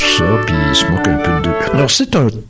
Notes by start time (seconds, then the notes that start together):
0.00 D4 F#4 A4 D5
0.45 C#4 E4 E5
0.93 D4 F#5
1.17 A4 D5
1.40 A3 C#5 E5
1.64 G4 B4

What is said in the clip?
ça, puis il se moque un peu d'eux. Alors c'est un